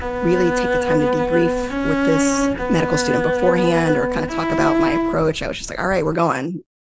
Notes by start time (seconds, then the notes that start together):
0.00 B3
1.69 C#4
2.58 B3
4.29 E4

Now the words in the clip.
really take the time to debrief with this medical student beforehand or kind of talk about my approach. I was just like, all right, we're going,